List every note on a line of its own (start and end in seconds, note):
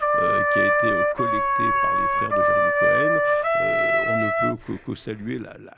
0.00 1.13 D5
1.17 2.30 C#5
2.30 3.43 D5
3.43 4.56 E5